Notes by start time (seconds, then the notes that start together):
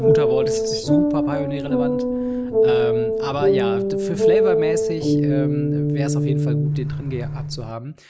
0.00 A3
0.86 D4
1.28 C#4
1.69 B3
2.51 A3
3.39 G3
4.17 A3
5.01 D3